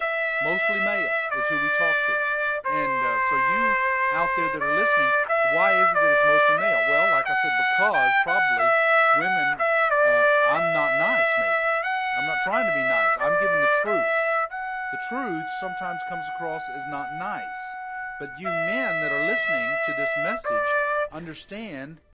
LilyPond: \new Staff \with { instrumentName = "trumpet" } { \time 4/4 \tempo 4 = 91 e''2 d''2 | c''2. d''4 | e''4 d''4 e''4 fis''4 | g''8 fis''8 e''4 fis''8 e''8 d''4 |
e''2 fis''4 e''4 | d''4 e''4 fis''2~ | fis''1 | e''2. d''4 | }